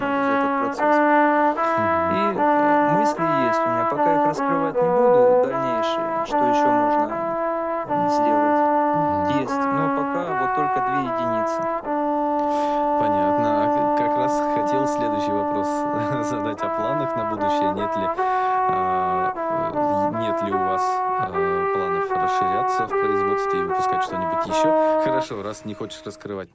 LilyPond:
\new Staff \with { instrumentName = "trombone" } { \time 4/4 \tempo 4 = 76 cis'4 d'4 e'4 d'4 | e'4 d'8 cis'8 b4 e'4 | d'4 e'4 d'2 | cis'4 fis'4 e'4 d'4~ |
d'1~ | d'4 e'4 d'8 e'8 fis'4~ | fis'8 e'8 d'8 e'8 fis'4 g'4 | fis'4 g'4 fis'8 e'8 dis'4 | }